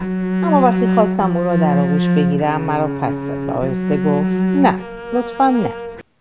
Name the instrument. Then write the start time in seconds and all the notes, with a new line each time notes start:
cello
0.00 F#3
1.20 F3
2.41 C#3
3.60 F#3
4.78 A#3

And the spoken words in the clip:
اما وقتی خواستم او را در آغوش بگیرم مرا پس زد و آهسته گفت نه لطفا نه.